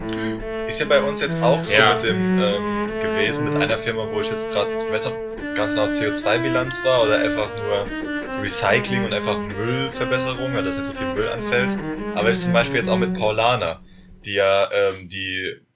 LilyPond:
\new Staff \with { instrumentName = "cello" } { \time 4/4 \tempo 4 = 145 a,4 a4 gis4 e4 | a4 fis4 gis4 a4 | d4 a2.~ | a4 d'2 e'4 |
f'4 d'4 ais4 dis'8 d'8 | c'8 ais8 gis8 g8 gis4 ais4 | c'4 cis'4. c'8 ais8 gis8 | g8 dis8 gis8 fis8 f8 cis8 fis4 | }